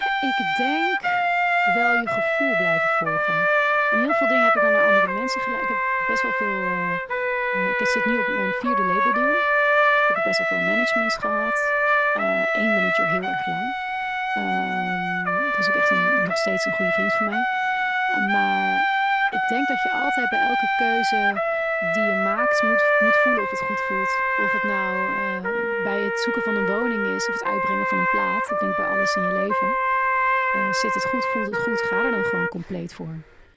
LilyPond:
\new Staff \with { instrumentName = "trumpet" } { \time 4/4 \tempo 4 = 59 g''4 f''4 e''4 d''4 | e''8 d''8 c''2 b'4~ | b'8 cis''8 d''4 e''4 d''4 | e''4 fis''2 d''4 |
e''4 fis''4 g''4 fis''4 | g''4 e''4 d''4 c''4~ | c''4 ais'2 c''4 | d''4 c''2 ais'4 | }